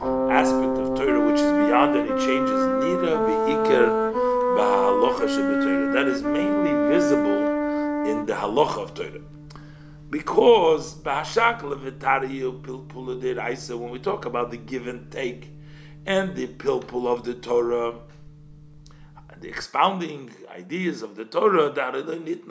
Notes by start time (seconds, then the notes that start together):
0.00 C3
1.05 D4
2.06 C4
3.12 A3
4.12 B3
5.17 C#4
6.21 D4
8.25 D3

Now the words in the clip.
aspect of Torah, which is beyond any changes, nira beikir b'ha'halocha shebetoira. That is mainly visible in the halacha of Torah. Because when we talk about the give and take and the pilpul of the Torah, the expounding ideas of the Torah,